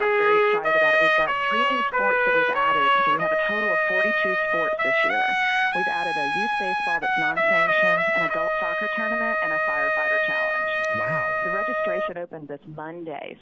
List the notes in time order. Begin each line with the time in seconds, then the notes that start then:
0.00 G#4
0.64 D#5
1.26 C#5
1.92 B4
2.54 C#5
3.18 D#5
4.78 E5
5.09 F#5
5.72 G#5
7.01 F#5
7.35 E5
7.67 D#5
7.97 E5
8.29 D#5